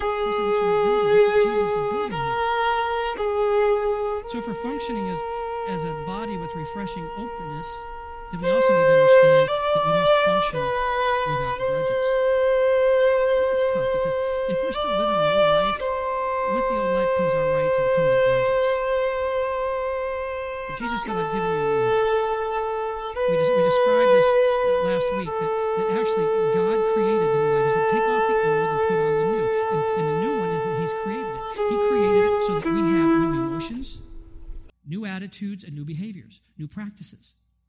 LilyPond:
\new Staff \with { instrumentName = "violin" } { \time 4/4 \tempo 4 = 57 gis'2 ais'4 gis'4 | ais'1 | c''4 d''4 b'4 c''4~ | c''2 d''4 c''4~ |
c''2.~ c''8. ais'16 | a'2 b'2 | a'1~ | a'2 gis'4 e'4 | }